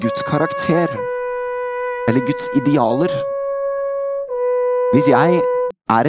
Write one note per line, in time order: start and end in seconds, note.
0.00 0.95 C#5
0.95 2.86 B4
2.87 4.28 C#5
4.28 5.71 B4